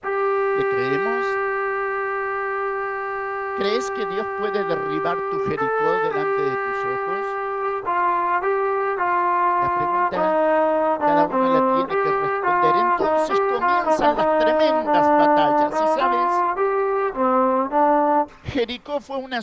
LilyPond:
\new Staff \with { instrumentName = "trombone" } { \time 4/4 \tempo 4 = 105 g'1~ | g'1~ | g'4.~ g'16 a'4 g'4~ g'16~ | g'4.~ g'16 f'4 g'4 f'16~ |
f'4.~ f'16 dis'4. d'8 c'16~ | c'8. g'4 f'4 dis'8 g'8 f'16~ | f'16 dis'16 d'16 dis'4~ dis'16 d'4. dis'8 | f'4 g'4 c'4 d'4 | }